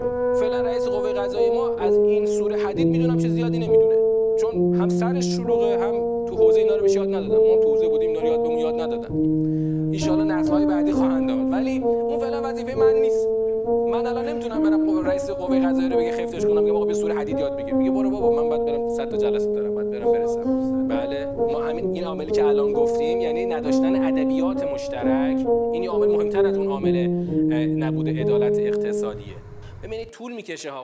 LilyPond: \new Staff \with { instrumentName = "tuba" } { \time 4/4 \tempo 4 = 66 b4. ais8 gis4 e4 | a4 f4 ais4 a8 g8 | a4 ais4 dis4 dis'8 d'8 | c'4 ais4 a4 ais4 |
dis'8 cis'8 c'8 ais8 gis4 cis'8 c'8 | ais4 gis4 ais8 c'8 cis'8 ais8 | fis8 gis8 ais4 c'4 cis'8 c'8 | ais8 gis8 g8 f8 dis4 gis4 | }